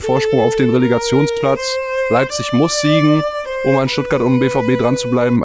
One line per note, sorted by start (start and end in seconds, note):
0.02 0.78 A4
0.78 1.55 A#4
1.55 2.29 C5
2.29 3.45 D5
3.45 3.83 C5
3.85 5.37 B4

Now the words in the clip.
Vorsprung auf den Relegationsplatz. Leipzig muss siegen, um an Stuttgart um BVB dran zu bleiben.